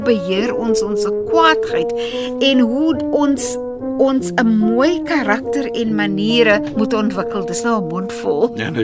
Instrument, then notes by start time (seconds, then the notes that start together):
tuba
0.00 C#4
0.42 B3
0.65 A3
0.84 G#3
1.26 A3
1.68 A#3
2.10 B3
2.51 C#4
2.93 D4
3.37 B3
3.80 C4
4.18 F3
4.61 F4
4.83 D#4
5.04 D4
5.21 C4
5.44 A#3
5.86 D#3
6.28 D#4
6.52 D4
6.74 C4
7.13 A#3